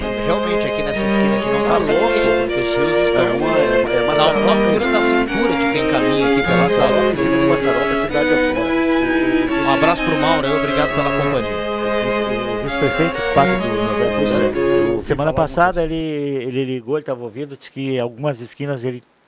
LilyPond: <<
  \new Staff \with { instrumentName = "violin" } { \time 4/4 \tempo 4 = 128 dis''1 | f''4~ f''16 d''2 c''8.~ | c''16 d''4 dis''4 f''4 fis''8 f''16~ | f''16 dis''4 f''4 dis''4 cis''8.~ |
cis''16 e''4 fis''4 gis''4.~ gis''16~ | gis''16 a''4 gis''8 fis''8 e''4.~ e''16~ | e''16 dis''2~ dis''8. f''4 | fis''8 f''8 dis''2 cis''4 | }
  \new Staff \with { instrumentName = "violin" } { \time 4/4 c''2 cis''2 | c''4~ c''16 ais'2 c''8.~ | c''16 ais'2 f'4 ais'8.~ | ais'8. gis'4 cis''8 c''4 gis'8.~ |
gis'4~ gis'16 b'2~ b'8.~ | b'16 cis''4 dis''4 cis''8 c''8 cis''8.~ | cis''16 c''2~ c''8. cis''4~ | cis''2 c''4 gis'4 | }
  \new Staff \with { instrumentName = "viola" } { \time 4/4 gis'2 ais'4 gis'8. g'16 | f'1~ | f'4~ f'16 ais4 c'4 cis'8.~ | cis'16 dis'4 cis'8 gis'4 fis'8 e'8.~ |
e'16 cis'4 dis'4 e'4.~ e'16~ | e'4~ e'16 dis'4 gis'4.~ gis'16~ | gis'1 | ais'4 gis'4. fis'8 f'4 | }
  \new Staff \with { instrumentName = "cello" } { \time 4/4 gis2 g4 gis4 | a4~ a16 ais2 a8.~ | a16 ais8 a8 g4 a4 ais8.~ | ais16 c'4 cis'8 f8 gis4 cis8.~ |
cis16 cis'4 b4 e'4 dis'8.~ | dis'16 cis'4 c'4 cis'4 cis8.~ | cis16 gis2~ gis8. cis'8 c'8 | ais8 fis8 gis4 gis,4 cis4 | }
>>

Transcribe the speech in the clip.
realmente aqui nessa esquina aqui não Tá passa louco? ninguém, porque os fios Não, estão é uma- é uma- é na, Maçaroca- na altura da cintura de quem caminha aqui É pela Maçaroca foto. em viu? cima de Maçaroca, cidade afora, né? O, o, o vice- Um abraço pro Mauro aí, obrigado pela companhia. O, o- o vice-prefeito, culpado do Norberto Pois é, semana passada ele, ele ligou, ele estava ouvindo, disse que algumas esquinas ele